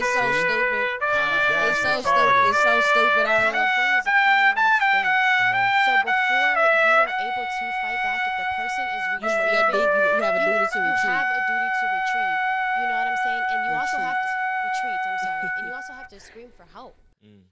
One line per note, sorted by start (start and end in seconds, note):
0.00 1.00 B4
1.00 2.01 D5
2.04 2.51 C#5
2.51 3.26 D5
3.26 3.51 E5
3.53 4.03 F#5
4.05 4.55 G5
4.56 4.80 A5
4.80 5.04 G5
5.04 5.53 F#5
5.53 6.04 G5
6.06 6.55 F#5
6.55 7.06 E5
7.06 9.21 F#5
9.22 9.72 E5
9.72 10.20 D5
10.20 10.70 E5
10.71 16.13 F#5